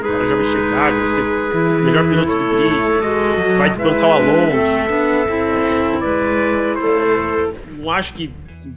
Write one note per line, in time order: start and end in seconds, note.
0.00 1.50 G#3
0.00 1.51 D#4
0.00 2.25 G#4
0.00 2.27 B4
1.51 2.28 E3
1.51 3.01 E4
2.26 3.03 A3
2.26 3.76 A4
2.26 3.01 C#5
3.01 3.36 G#3
3.01 3.76 F#4
3.01 3.76 D#5
3.36 3.74 F#3
3.74 4.49 G#3
3.74 4.15 E4
3.74 4.51 B4
3.74 6.00 E5
4.15 4.49 D4
4.49 4.89 A3
4.49 4.86 C4
4.49 6.01 A4
4.87 5.27 B3
4.87 5.25 D4
5.27 6.03 C4
5.27 7.52 E4
6.00 6.78 G#3
6.00 6.76 B4
6.00 6.75 D5
6.75 7.53 A3
6.75 7.54 A4
6.75 7.50 C5